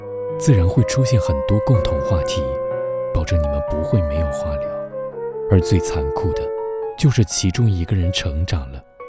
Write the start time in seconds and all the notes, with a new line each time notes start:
0.00 B4
0.80 C5
3.26 D5
4.91 C5
5.13 A#4
5.32 A4